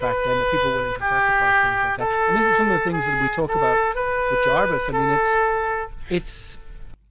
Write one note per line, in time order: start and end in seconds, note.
0.00 0.98 B4
1.00 1.98 G4
1.99 2.92 A4
2.92 3.41 G#4
3.47 3.95 A4
3.95 4.92 B4
4.92 5.90 A4